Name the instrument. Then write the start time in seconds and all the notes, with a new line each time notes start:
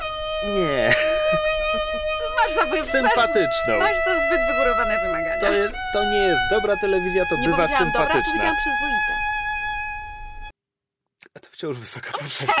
violin
0.00 D#5
2.87 E5
5.72 F#5
6.70 G#5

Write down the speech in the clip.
Nie, Masz za, sympatyczną. masz, masz za zbyt wygórowane wymagania. To, to nie jest dobra telewizja, to nie bywa powiedziałam dobra, sympatyczna. powiedziałam przyzwoita. A to wciąż wysoka poprzeczka.